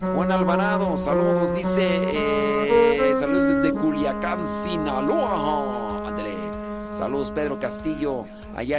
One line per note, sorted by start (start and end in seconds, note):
0.01 1.08 F#3
1.08 1.61 F3
1.62 2.13 F#3
2.13 2.66 G#3
2.67 2.94 A#3
2.97 3.23 C4
3.23 3.73 C#4
3.73 8.55 G#3